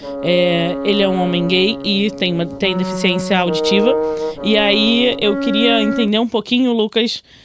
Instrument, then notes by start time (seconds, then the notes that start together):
bassoon
0.00 C#3
2.61 F#3
3.44 D#3
4.36 C#3
5.20 C#4